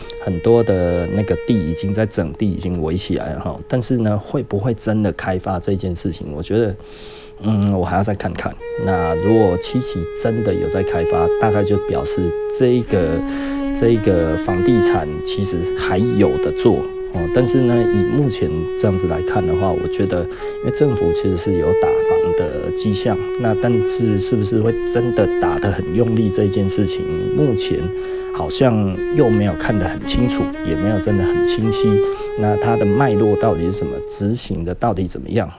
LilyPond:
\new Staff \with { instrumentName = "viola" } { \time 4/4 \tempo 4 = 56 ais'2 gis'2~ | gis'1 | ais'4 gis'2. | cis'4 dis'8 f'8 fis'2 |
f'4 fis'2 gis'4 | a'4 fis'2 f'4 | fis'2. f'8 dis'8 | cis'8 dis'8 f'8 g'8 gis'2 | }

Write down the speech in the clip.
很多的那个地已经在整地，已经围起来了哈。但是呢，会不会真的开发这件事情？我觉得。嗯，我还要再看看。那如果七期真的有在开发，大概就表示这个这个房地产其实还有的做哦。但是呢，以目前这样子来看的话，我觉得，因为政府其实是有打房的迹象，那但是是不是会真的打得很用力这件事情，目前好像又没有看得很清楚，也没有真的很清晰。那它的脉络到底是什么？执行的到底怎么样？